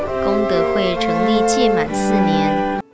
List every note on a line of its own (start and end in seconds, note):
0.00 0.92 G4
0.00 1.86 C5
0.00 0.94 E5
0.08 0.52 C4
0.52 0.95 A#3
0.94 1.88 A3
0.94 1.88 A4
0.94 1.87 F5
1.86 2.80 G3
1.86 2.80 D4
1.86 2.79 B4
1.86 2.81 G5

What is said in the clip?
功德会成立届满四年，